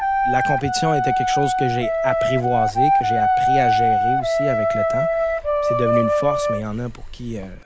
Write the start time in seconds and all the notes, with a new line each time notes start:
0.00 G5
0.61 F#5
1.81 E5
2.41 F#5
2.74 G5
3.01 F#5
4.21 E5
5.43 D5